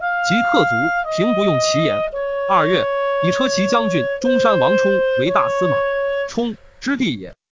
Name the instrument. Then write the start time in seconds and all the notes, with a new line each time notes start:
clarinet
0.00 F5
1.04 D#5
2.12 C#5
4.21 C5
5.25 C#5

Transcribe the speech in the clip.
及克族，平不用其言。二月，以车骑将军中山王冲为大司马，冲之弟也。